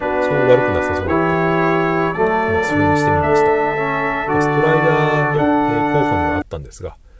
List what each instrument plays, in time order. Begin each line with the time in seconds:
0.00 tuba B3, trombone D4, horn F#4, trumpet B4
1.06 tuba E3, trombone E4, horn G4, trumpet C#5
2.12 tuba F#3, trombone A3, horn A4, trumpet D5
2.68 tuba D3, trombone D4
3.22 tuba A3, trumpet E5
3.76 trombone C#4
4.27 tuba D3, trombone F#4, trumpet D5
5.35 trombone D4, tuba D4, trumpet F#5